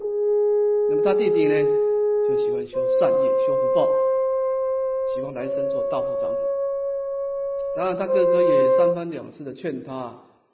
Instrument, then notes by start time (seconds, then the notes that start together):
horn
0.00 G#4
2.72 C5
5.38 C#5
8.06 C5